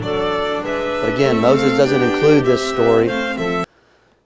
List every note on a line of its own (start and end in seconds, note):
0.00 0.61 F#3
0.00 1.21 D4
0.00 0.63 A4
0.00 0.62 D5
0.62 1.23 G#3
0.62 1.22 B4
0.62 1.55 E5
1.22 1.84 A3
1.22 1.83 C4
1.22 1.83 A4
1.55 1.82 F5
1.82 2.42 B3
1.82 2.44 D4
1.82 3.03 G4
1.82 2.43 G5
2.42 2.72 C4
2.42 3.64 C4
2.42 3.04 E5
2.75 3.05 B3
3.03 3.36 A3
3.03 3.34 C5
3.03 3.37 F5
3.36 3.64 F3
3.36 3.64 A4
3.36 3.64 E5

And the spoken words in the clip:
again, Moses doesn't include this story